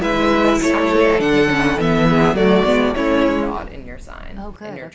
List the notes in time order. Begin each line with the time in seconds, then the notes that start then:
0.00 G#3 E4 B4 E5
0.61 A3 A4 C#5
1.19 D3 D4 F#5
1.49 C#4
1.77 E3 B3 E5
2.08 G#4
2.33 F#3 A3 F#4 D5
2.64 G#3 B3
2.94 A3 C#4 E4 C#5
3.27 G#3